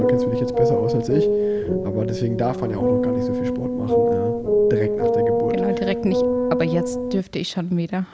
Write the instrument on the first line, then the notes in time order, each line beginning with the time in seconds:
tuba
0.00 B3
0.54 A#3
1.08 G#3
1.67 F#3
2.78 B3
3.88 A#3
4.44 G#3
4.98 A#3
6.09 B3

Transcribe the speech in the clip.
da kennst du dich jetzt besser aus als ich. Aber deswegen darf man ja auch noch gar nicht so viel Sport machen, äh, direkt nach der Geburt. Genau, direkt nicht. Aber jetzt dürfte ich schon wieder.